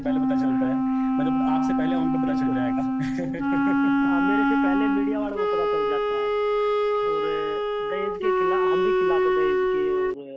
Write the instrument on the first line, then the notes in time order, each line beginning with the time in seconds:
clarinet
0.00 C4
3.37 C#4
5.33 G#4
8.20 F#4